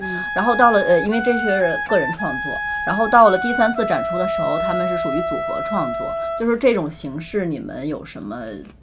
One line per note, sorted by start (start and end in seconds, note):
0.00 1.07 G#5
1.11 1.60 F#5
1.60 1.87 G#5
1.87 2.14 A5
2.17 3.22 G#5
3.22 3.75 F#5
3.75 6.42 E5